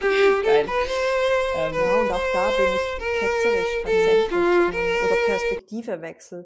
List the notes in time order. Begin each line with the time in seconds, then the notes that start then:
0.01 G4
0.43 A4
0.67 B4
0.87 C5
1.72 B4
2.13 C5
2.98 A#4
3.86 A4
4.30 F4
4.71 A#4